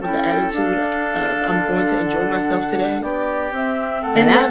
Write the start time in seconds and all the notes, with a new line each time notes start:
0.00 C#4 E4 A4 G5
0.51 D4 F5
1.52 D3
2.04 F#5
3.02 B3 G4 D5
3.51 C4 E5
4.01 A3 A4 F#5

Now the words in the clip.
with the attitude of, I'm going to enjoy myself today. And Allow that-